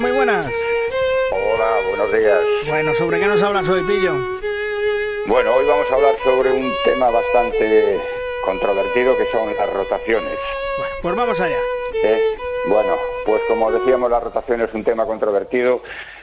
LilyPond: \new Staff \with { instrumentName = "violin" } { \time 4/4 \tempo 4 = 136 gis'4 ais'4 c''4 ais'4~ | ais'4 gis'4 ais'4 gis'4 | fis'2 gis'2 | b'4. a'8 b'8 gis'8 cis''4 |
b'4 a'4 b'2~ | b'2. cis''4~ | cis''4 b'2 a'4 | b'2 ais'4 fis'4 | }